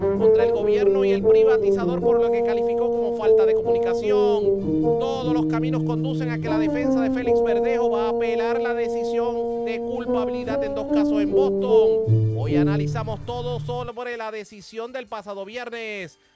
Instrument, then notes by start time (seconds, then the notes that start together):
tuba
0.00 G3
0.19 A3
0.38 A#3
0.61 G#3
0.80 G3
1.23 A3
1.60 G3
1.80 F3
2.02 A#3
3.22 A3
3.64 A#3
4.02 G#3
4.42 G3
4.63 D#3
4.83 A#3
5.22 D#3
6.46 D#4
6.66 D4
6.82 C4
7.24 A#3
10.06 B3
10.49 C#4
10.88 D4
11.30 G3
11.67 A3
12.06 A2
12.48 D3